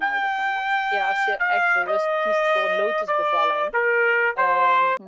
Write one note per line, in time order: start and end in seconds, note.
0.00 1.39 G5
1.39 1.86 F5
1.86 3.07 D#5
3.07 3.70 D5
3.73 4.35 A#4
4.36 4.97 C5